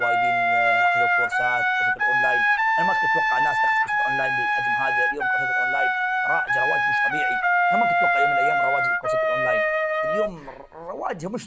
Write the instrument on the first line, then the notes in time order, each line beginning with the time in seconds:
trumpet
0.00 F5
1.30 F#5
1.98 G#5
2.57 A5
3.87 G#5
5.19 F#5
6.46 G#5
7.10 F#5
7.42 F5
9.03 D#5